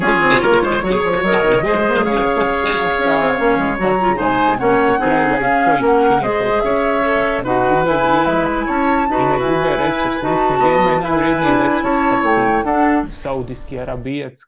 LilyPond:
<<
  \new Staff \with { instrumentName = "flute" } { \time 4/4 \tempo 4 = 147 cis''2. dis''4~ | dis''4 f''2.~ | f''4~ f''16 ais''4 gis''4 fis''8.~ | fis''4~ fis''16 f''4 fis''4 dis''8.~ |
dis''16 e''2 fis''4 gis''8.~ | gis''16 e''8 b''16 gis''16 a''4.~ a''16 gis''4~ | gis''4 a''2 gis''4~ | gis''4 a''4 g''4 fis''4 | }
  \new Staff \with { instrumentName = "oboe" } { \time 4/4 gis'4 ais'8 c''8 cis''2 | c''4 cis''2.~ | cis''2~ cis''16 c''4 cis''8.~ | cis''16 gis'2 ais'4 c''8.~ |
c''16 cis''2 b'4.~ b'16~ | b'4~ b'16 cis''4 b'4.~ b'16~ | b'2 dis''4 b'4~ | b'4 cis''2 a'4 | }
  \new Staff \with { instrumentName = "clarinet" } { \time 4/4 f'2 fis'16 gis'8 fis'16 ais'4 | gis'1~ | gis'16 cis'4 fis'8 f'8 dis'4 cis'8.~ | cis'16 dis'4 cis'2 gis'8.~ |
gis'4~ gis'16 a'4 fis'4 e'8.~ | e'2~ e'16 fis'4.~ fis'16 | e'4 fis'2 e'4~ | e'2. d'4 | }
  \new Staff \with { instrumentName = "bassoon" } { \time 4/4 cis'8 c'8 ais8 gis8 fis8 f8 fis8 dis8 | gis4 cis2~ cis16 cis'8 c'16~ | c'16 ais8 gis8 fis4 gis4 ais8.~ | ais16 c'4 cis'4 ais4 gis8.~ |
gis16 cis'2 dis'4 e'8.~ | e'16 gis4 cis'4 dis'8. e'4~ | e'4 dis'4 b4 e'4 | d'4 cis'4 a4 d'4 | }
>>